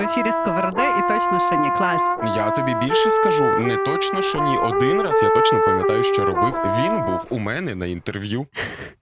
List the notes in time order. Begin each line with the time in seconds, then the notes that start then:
0.00 E4
0.76 F4
2.18 E4
2.89 A4
3.63 G4
4.36 F4
4.71 G4
5.09 A4
5.80 G4
6.34 F4
6.52 E4